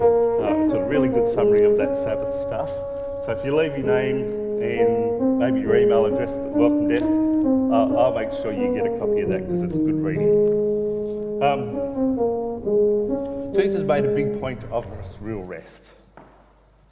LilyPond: \new Staff \with { instrumentName = "tuba" } { \time 4/4 \tempo 4 = 133 ais4 dis'8 cis'8 c'8 ais8 gis4 | cis'1~ | cis'8 gis2 ais4 c'8~ | c'8 gis4 cis'4 d'4 dis'8~ |
dis'8 c'4 cis'4. b8 ais8 | gis8 fis8 f8 dis4 gis4.~ | gis2 cis'8 c'8 ais4 | gis4 cis'4 g4 gis4 | }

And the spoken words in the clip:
Uh, it's a really good summary of that Sabbath stuff. So if you leave your name and maybe your email address at the welcome desk, uh, I'll make sure you get a copy of that because it's good reading. Um, Jesus made a big point of real rest.